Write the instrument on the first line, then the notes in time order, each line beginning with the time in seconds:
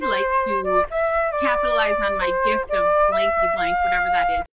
flute
0.00 C5
0.63 D5
0.90 E5
1.31 D5
2.20 C5
2.69 D5
3.11 E5
3.56 F5